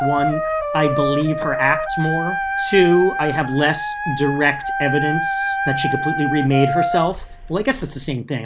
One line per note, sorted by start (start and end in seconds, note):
0.00 0.30 F5
0.30 0.60 D#5
0.60 1.22 D5
1.23 1.85 D#5
1.85 3.40 G5
3.42 4.63 G#5
4.63 6.48 G5
6.50 7.12 F5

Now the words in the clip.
One, I believe her act more. Two, I have less direct evidence that she completely remade herself. Well, I guess that's the same thing.